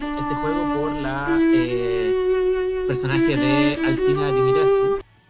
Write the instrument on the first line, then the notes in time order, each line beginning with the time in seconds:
viola
0.00 D4
1.27 E4
1.67 F#4
3.12 E4
3.33 D4
3.76 E4
3.97 F#4
4.14 G4